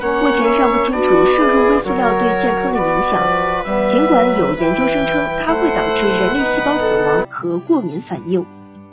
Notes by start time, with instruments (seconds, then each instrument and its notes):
0.00 bassoon A#3, trombone C#4, viola C#5, oboe F#5
0.44 oboe E5
0.91 bassoon B3, trombone D4, viola F#4, oboe D5
1.37 trombone E4, viola G#4
1.83 bassoon F#3, trombone F#4, viola A#4, oboe C#5
2.74 bassoon B3, viola B4, oboe D5
3.17 bassoon F3
3.64 bassoon G3, trombone B3, oboe E5
4.10 bassoon F#3
4.55 bassoon E3, trombone E4, oboe G5
5.46 bassoon A3, viola C5, oboe F#5
6.35 bassoon B3, trombone D#4, viola B4
6.79 viola A4